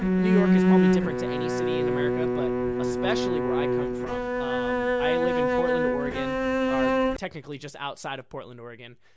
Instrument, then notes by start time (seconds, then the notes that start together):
cello
0.00 F#3
1.03 B2
4.06 B3
6.14 C4